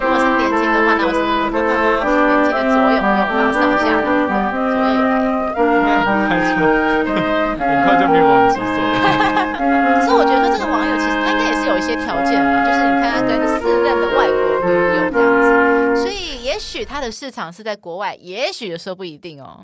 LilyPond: <<
  \new Staff \with { instrumentName = "flute" } { \time 4/4 \tempo 4 = 119 c''2 b'4 c''4 | d''4 e''4 d''2~ | d''4 dis''2 f''4 | g''2 dis''4 f''4 |
g''4 gis''2 f''4 | g''4 gis''2. | f''2 dis''4 cis''4 | c''2 ais'2 | }
  \new Staff \with { instrumentName = "oboe" } { \time 4/4 g'4 a'4 b'4 a'4 | g'1~ | g'2. ais'4~ | ais'8 gis'8 ais'4 c''4 gis'4 |
ais'4 c''2 gis'4 | ais'4 c''2. | gis'2~ gis'8 a'8 ais'4~ | ais'4 a'4 f'2 | }
  \new Staff \with { instrumentName = "clarinet" } { \time 4/4 e'1 | d'4 c'4 b8 c'8 d'8 dis'8 | d'8 b8 c'2 d'4 | dis'2. cis'4~ |
cis'4 dis'2 cis'4~ | cis'4 dis'2. | cis'2 dis'4 f'4 | fis'4 f'8 dis'8 cis'2 | }
  \new Staff \with { instrumentName = "bassoon" } { \time 4/4 c'4 a4 gis4 a4 | b4 c'4 g8 a8 b8 a8 | b8 g8 c'2 ais8 gis8 | g8 f8 dis4 gis4 cis'8 c'8 |
ais4 gis2 cis'8 c'8 | ais4 gis2. | cis4 cis'4 c'4 ais4 | dis4 f4 ais2 | }
>>